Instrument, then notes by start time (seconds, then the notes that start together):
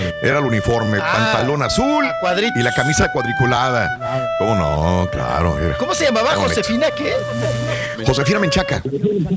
clarinet
0.00 D5
1.60 E5
2.41 F#5
3.17 G5
3.58 F#5
3.99 E5
4.79 D5
8.00 C#5